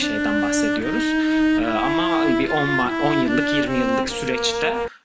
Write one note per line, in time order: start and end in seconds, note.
0.00 0.81 D4
0.82 1.63 D#4
1.64 2.45 E4
2.47 2.87 F4
2.87 3.27 E4
3.27 3.66 D4
3.66 4.07 C4
4.07 4.88 A#3